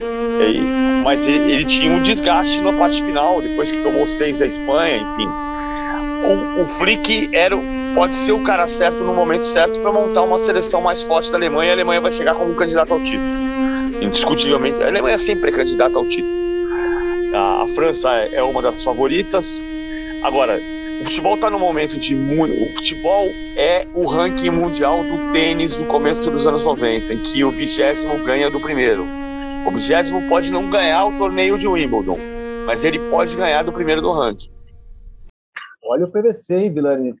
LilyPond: \new Staff \with { instrumentName = "viola" } { \time 4/4 \tempo 4 = 56 ais8 c'8 d'8 c'8 d'4 dis'4 | d'2. c'4 | ais4 a4 ais2 | c'4 ais4 f'2~ |
f'4 dis'2.~ | dis'2~ dis'8 c'8 d'4 | ais4 dis'2 cis'4~ | cis'2 ais2 | }